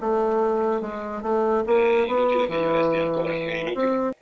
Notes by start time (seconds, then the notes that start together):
0.00 A3
0.81 G#3
1.22 A3
1.66 A#3
2.07 B3
2.48 E3
3.74 C4